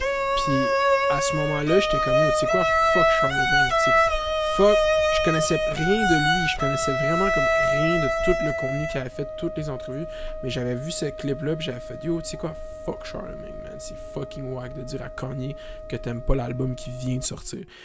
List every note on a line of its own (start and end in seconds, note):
0.00 1.63 C#5
1.66 2.47 D#5
2.47 3.30 E5
3.30 3.70 F#5
3.70 4.09 E5
4.09 5.73 D#5
5.75 6.58 F#5
6.59 9.04 E5
9.04 17.25 D#5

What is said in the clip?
Puis à ce moment-là, j'étais comme yo, tu sais quoi, fuck Charlemagne, tu sais, fuck, je connaissais rien de lui, je connaissais vraiment comme rien de tout le contenu qu'il avait fait, toutes les entrevues, mais j'avais vu ce clip-là, puis j'avais fait yo, tu sais quoi, fuck Charlemagne, man, c'est fucking wack de dire à Kanye que t'aimes pas l'album qui vient de sortir.